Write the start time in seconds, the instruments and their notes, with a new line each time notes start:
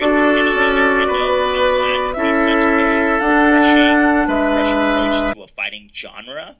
0.00 bassoon D4, clarinet F#4, oboe A4, flute D5
0.54 bassoon C#4
1.07 bassoon B3, oboe B4
2.13 bassoon C#4, clarinet E4, oboe A4, flute E5
3.20 bassoon D4, clarinet D4, flute F#5
4.27 bassoon G#3, oboe B4, flute E5